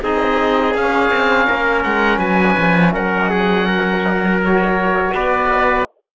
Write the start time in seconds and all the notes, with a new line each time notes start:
0.00 C4 D#4 G#4 D#5
0.74 C#4 F5
1.10 C4
1.46 A#3 A#4
1.82 G#3 F#5
2.18 F#3 B4 G#5
2.57 F3
2.93 F#3 A#4 F#5
3.29 G#4
3.66 A#4
4.41 F#4 C#5
5.14 B3 B4 D5